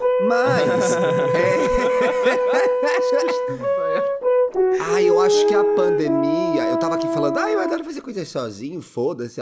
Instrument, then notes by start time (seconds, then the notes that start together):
horn
0.00 B4
3.60 C#5
4.22 B4
4.55 F#4
4.85 G#4
6.04 E4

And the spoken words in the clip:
Mas. é... Ai, eu acho que a pandemia. Eu tava aqui falando, ai, eu adoro fazer coisas sozinho, foda-se.